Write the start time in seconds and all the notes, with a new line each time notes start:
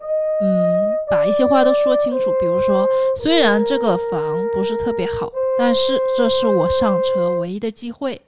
0.00 D#5
1.07 D5
2.11 C5
3.19 A#4
5.33 C5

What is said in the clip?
嗯，把一些话都说清楚。比如说，虽然这个房不是特别好，但是这是我上车唯一的机会。